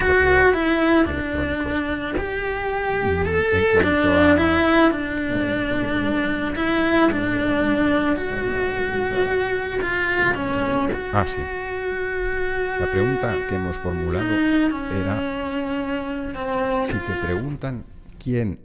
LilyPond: \new Staff \with { instrumentName = "cello" } { \time 4/4 \tempo 4 = 110 fis'4 e'4 d'2 | g'2 a'4 d'4 | e'4 d'2. | e'4 d'2 fis'4~ |
fis'2 f'4 cis'4 | fis'1~ | fis'2 dis'4 cis'4~ | cis'2 c'4 f'4 | }